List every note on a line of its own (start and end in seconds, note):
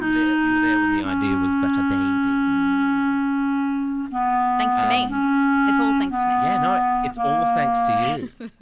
0.00 1.02 D#4
1.04 4.09 C#4
4.11 5.09 B3
5.09 6.10 C#4
6.10 7.11 B3
7.16 8.17 A#3